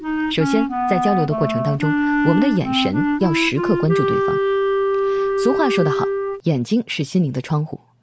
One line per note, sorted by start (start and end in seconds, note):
0.00 0.32 D#4
0.37 0.68 C#4
0.68 1.28 B3
1.28 1.76 A3
1.79 2.59 D4
2.60 2.91 C4
2.91 3.19 D4
3.19 3.50 E4
3.54 3.86 F4
3.86 6.40 G4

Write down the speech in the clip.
首先，在交流的过程当中，我们的眼神要时刻关注对方。俗话说得好，眼睛是心灵的窗户，